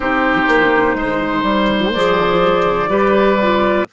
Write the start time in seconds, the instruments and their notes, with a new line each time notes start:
0.00 bassoon C4, clarinet D#4, oboe G4, flute C5
0.47 bassoon A#3
0.94 bassoon G#3, oboe C5
1.43 bassoon G3
1.92 bassoon F3, clarinet G#4, flute D5
2.88 bassoon G3, clarinet G4, oboe B4
3.42 clarinet F4